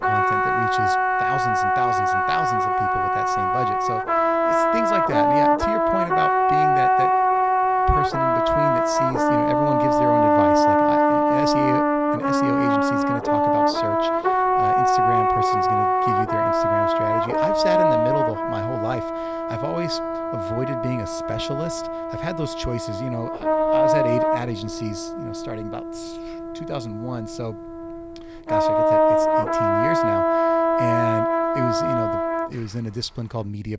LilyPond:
\new Staff \with { instrumentName = "trombone" } { \time 4/4 \tempo 4 = 59 fis'1 | e'4 d'8 e'8 fis'2 | e'4 d'2. | cis'4 d'8 e'8 fis'2 |
e'4 dis'4 e'2~ | e'2. dis'4 | e'1 | dis'4 e'2. | }